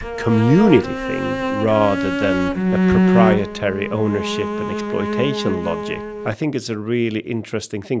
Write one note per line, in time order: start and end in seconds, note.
0.01 0.83 A#3
0.83 1.67 C4
1.71 2.55 C#4
2.55 3.37 F#3
3.37 6.33 G#3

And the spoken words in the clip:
community thing rather than a proprietary ownership and exploitation logic. I think it's a really interesting thing.